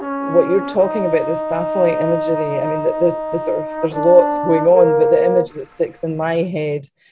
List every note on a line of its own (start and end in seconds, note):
0.00 0.78 C#4
0.79 3.90 D#4
3.91 4.69 D4
4.70 5.48 A#3